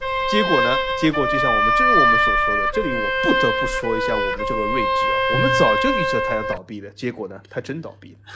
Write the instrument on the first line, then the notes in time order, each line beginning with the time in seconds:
oboe
0.00 C5
1.12 D5
2.73 C5
3.82 B4
4.38 C5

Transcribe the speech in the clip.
结果呢？结果就像我们正如我们所说的，这里我不得不说一下我们这个睿智啊，我们早就预测它要倒闭的，结果呢，它真倒闭了，